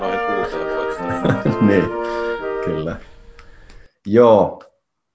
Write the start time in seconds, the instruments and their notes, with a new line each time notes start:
0.00 bassoon A#3, clarinet A#4, oboe D5, flute F5
0.27 clarinet G#4
0.48 bassoon D#3, clarinet G4, oboe A#4, flute D#5
0.96 bassoon F3, clarinet C4, oboe A4
1.20 bassoon G3, oboe A#4
1.44 bassoon A3, clarinet F4, oboe C5
1.88 bassoon A#3, oboe A#4, flute D5
2.38 bassoon D#3, clarinet G4, flute D#5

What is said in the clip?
noihin kuuteen voittoon. niin, kyllä. Joo.